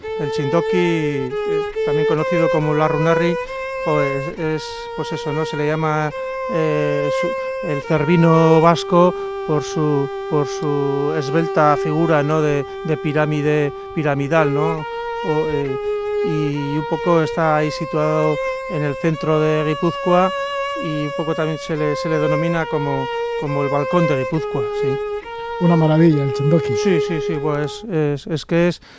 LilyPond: \new Staff \with { instrumentName = "violin" } { \time 4/4 \tempo 4 = 69 a'4. gis'8 a'8 c''8 b'4 | c''4 ais'2 c''4~ | c''4 ais'4 g'2~ | g'1~ |
g'8 gis'8 ais'4 gis'4 ais'4 | c''2 cis''2~ | cis''4 c''4 ais'4 c''4 | gis'4 ais'4 gis'2 | }